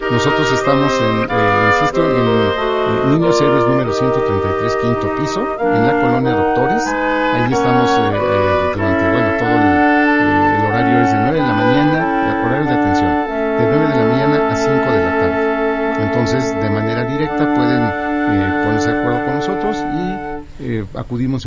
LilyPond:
<<
  \new Staff \with { instrumentName = "flute" } { \time 4/4 \tempo 4 = 94 dis''2 f''4 dis''4~ | dis''4 d''4 dis''2~ | dis''8. f''4 fis''4 gis''4 fis''16~ | fis''8. d''4 e''4 fis''4 a''16~ |
a''8. fis''4 g''2 fis''16~ | fis''8. e''2.~ e''16~ | e''2. fis''4~ | fis''1 | }
  \new Staff \with { instrumentName = "oboe" } { \time 4/4 ais'4 c''4 d''4 c''4~ | c''4 ais'2.~ | ais'2~ ais'8. b'4 cis''16~ | cis''8. b'4 a'2~ a'16~ |
a'4.~ a'16 b'4 a'4~ a'16~ | a'1~ | a'1~ | a'1 | }
  \new Staff \with { instrumentName = "clarinet" } { \time 4/4 g'2 gis'4 g'4 | fis'4 f'4 g'2~ | g'8. d'4 dis'2 cis'16~ | cis'8. fis'4 e'4 d'4~ d'16~ |
d'8. cis'4 d'4 e'4 d'16~ | d'8. cis'2.~ cis'16~ | cis'2. d'4~ | d'1 | }
  \new Staff \with { instrumentName = "bassoon" } { \time 4/4 dis'4 c'4 b4 c'8 ais8 | a4 ais4 dis4.~ dis16 dis'16~ | dis'8. ais4 dis4 gis4 ais16~ | ais8. b4 cis'4 d'4~ d'16~ |
d'8. cis'4 b4 cis'4 d'16~ | d'8. a2.~ a16~ | a2. d'4~ | d'4 d2. | }
>>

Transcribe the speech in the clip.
Nosotros estamos en, eh, insisto, en eh, Niños Héroes número 133, quinto piso, en la colonia Doctores. Ahí estamos eh, durante, bueno, todo el, el horario es de 9 de la mañana, horario de atención, de 9 de la mañana a 5 de la tarde. Entonces, de manera directa pueden ponerse de acuerdo con nosotros y eh, acudimos